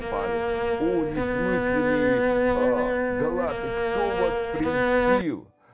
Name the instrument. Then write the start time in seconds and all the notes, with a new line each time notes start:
cello
0.00 A#3
1.15 B3
3.48 A#3
4.63 B3